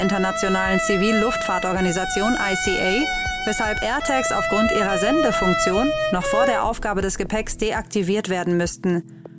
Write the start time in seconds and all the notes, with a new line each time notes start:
0.00 E5
1.76 F#5
4.00 E5
4.87 D#5
5.31 E5
5.72 D#5
6.20 C#5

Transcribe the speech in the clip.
Internationalen Zivil-Luftfahrtorganisation ICA, weshalb AirTags aufgrund ihrer Sendefunktion noch vor der Aufgabe des Gepäcks deaktiviert werden müssten.